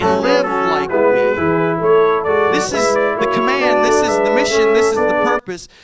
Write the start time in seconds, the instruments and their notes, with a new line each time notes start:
0.00 tuba F#3, trombone A3, horn C#4, trumpet F#4
0.22 trombone B3, trumpet G#4
0.42 trombone C#4, horn F#4, trumpet A4
0.89 tuba G#3, trombone B3, horn E4, trumpet B4
1.12 horn F#4
1.35 tuba E3, trombone E4, horn G#4
1.77 tuba A3, horn A4, trumpet C#5
2.23 tuba G#3, trombone F#4, trumpet D5
2.50 tuba F#3
2.68 tuba G#3, trombone E4, horn B4, trumpet E5
2.94 trumpet D5
3.16 tuba A#3, horn F#4, trumpet C#5
3.58 tuba B3, trombone D4, trumpet D5
3.84 tuba A3
4.06 tuba G#3, horn B4, trumpet E5
4.49 tuba A3, trombone C#4, horn A4
4.94 tuba B3, trombone D4, trumpet D5
5.16 horn G#4